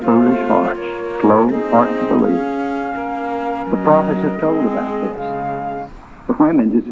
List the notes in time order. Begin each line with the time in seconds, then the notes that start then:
0.00 A3 F4 C5 F5
0.75 A#3 A#4 C#5
1.48 C4 D#4 G#4 D#5
2.19 C#4 F5
2.94 A#3 A#4
3.66 F#3 D#5
4.40 G#3 C4 G#4
5.14 C#3 G#3 F5